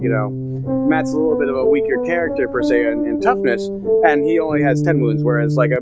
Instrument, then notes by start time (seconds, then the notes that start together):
tuba
0.00 C3
0.66 C4
1.28 B3
1.61 A3
1.91 B3
2.25 C#4
2.58 D4
3.19 G3
3.84 A3
4.49 D3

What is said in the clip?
you know, Matt's a little bit of a weaker character per se in, in toughness, and he only has 10 wounds, whereas, like, a